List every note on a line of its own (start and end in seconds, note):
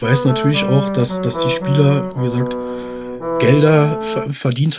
0.01 0.27 B3
0.27 0.53 A3
0.53 1.06 G3
1.08 1.32 F#3
1.32 1.59 E3
1.59 2.13 F#3
2.14 3.19 B2
3.19 3.72 E3
3.72 4.26 A3